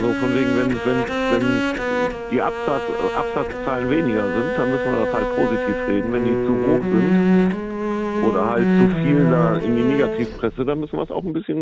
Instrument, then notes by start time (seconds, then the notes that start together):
cello
0.00 C#4
0.72 A#3
1.08 C4
1.41 C#4
1.77 B3
2.11 A#3
3.51 B3
6.14 B2
6.81 F#3
7.52 G#3
8.56 F#3
8.91 E3
9.60 A3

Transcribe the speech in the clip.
So von wegen, wenn wenn wenn die Absatz, Absatzzahlen weniger sind, dann müssen wir das halt positiv reden. Wenn die zu hoch sind oder halt zu viel da in die Negativpresse, dann müssen wir es auch ein bisschen